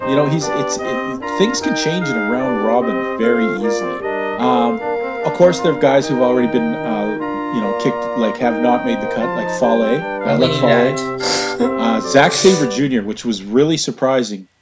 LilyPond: <<
  \new Staff \with { instrumentName = "trumpet" } { \time 4/4 \tempo 4 = 150 c''4 d''4 dis''4 ais''4 | g''4 f''4 d''4 dis''4 | f''4 d''4 dis''4 f''4~ | f''2. g''4~ |
g''2 ais''2~ | ais''4 g''2 a''4 | g''4. f''8 e''2 | f''4 e''4 d''2 | }
  \new Staff \with { instrumentName = "horn" } { \time 4/4 g'2. ais'4~ | ais'4 gis'4 g'2 | f'2 ais'4 c''4 | ais'1~ |
ais'2. d''4~ | d''4 ais'4 c''2~ | c''4 b'4 g'2~ | g'2 a'4 g'4 | }
  \new Staff \with { instrumentName = "trombone" } { \time 4/4 dis'4 d'4 c'4 f'4 | dis'2 d'4 c'4~ | c'4 ais8 c'8 d'4 c'4 | d'8 c'8 d'8 dis'8 f'8 d'8 dis'4~ |
dis'2 f'2~ | f'4 dis'2 f'8 dis'8 | d'8 c'8 d'4 c'2 | d'4 c'2 b4 | }
  \new Staff \with { instrumentName = "tuba" } { \time 4/4 c'4 b4 c'4 d'4 | dis'2 b4 c'4 | a4 ais4 g4 a4 | ais4. c'8 d'8 ais8 dis'4 |
dis4 dis'4 d'4 ais4~ | ais4 dis'8 d'8 c'8 ais8 f4 | g2 c4 c'4 | b4 c'4 fis4 g4 | }
>>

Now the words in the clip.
you know he's it's it, things can change in a round robin very easily. Um, of course, there are guys who've already been uh, you know kicked like have not made the cut, like Fale, knew Fale. that. Uh, Zack Sabre Jr., which was really surprising,